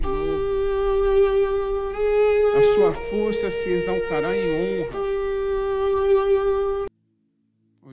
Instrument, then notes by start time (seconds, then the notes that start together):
viola
0.03 G4
1.94 G#4
2.94 A#4
4.92 G4